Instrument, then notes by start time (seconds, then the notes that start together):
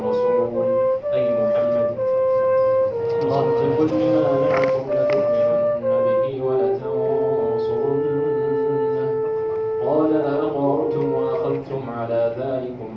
horn
0.00 B4
0.53 C5
1.02 D5
1.96 C5
2.91 A#4
3.88 C5
4.87 D5
5.82 C5
6.32 G4
6.81 A4
10.69 A#4